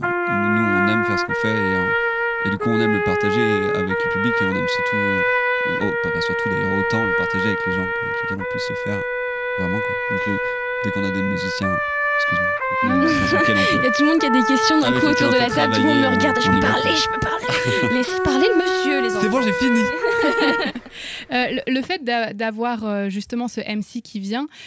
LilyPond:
\new Staff \with { instrumentName = "trumpet" } { \time 4/4 \tempo 4 = 93 f'2 ais'2 | gis'2 ais'4 b'4~ | b'4 ais'2.~ | ais'4 b'2.~ |
b'2 d''4. c''8 | d''2 a'4 b'4 | a'2. b'4 | fis'2 b'4 ais'4 | }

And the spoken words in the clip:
nous, nous, on aime faire ce qu'on fait et, euh, et du coup, on aime le partager avec le public et on aime surtout, euh, oh, pas, pas surtout d'ailleurs, autant le partager avec les gens avec lesquels on puisse le faire. Vraiment, quoi. Donc, dès qu'on a des musiciens, excuse-moi, Il y a tout le monde qui a des questions d'un Avec coup autour de la table. Tout le monde me regarde. Je on peux parler, je peux parler. Laissez parler le monsieur, les enfants. C'est bon, j'ai fini. Euh, le, le fait d'a- d'avoir euh, justement ce MC qui vient,